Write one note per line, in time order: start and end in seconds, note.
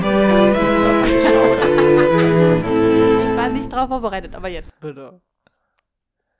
0.00 0.54 G3
0.00 0.26 G4
0.00 1.07 B4
0.00 0.53 D5
0.29 0.55 F4
0.53 1.05 G#3
0.53 1.60 E4
0.53 1.05 E5
1.05 1.57 A3
1.05 2.12 A4
1.05 1.59 C5
1.60 2.10 D3
1.60 2.10 F4
1.60 2.62 B4
2.10 2.62 E3
2.10 2.37 E4
2.10 2.61 G#4
2.37 2.63 D4
2.61 3.67 A2
2.61 3.69 C4
2.61 3.66 E4
2.61 3.67 A4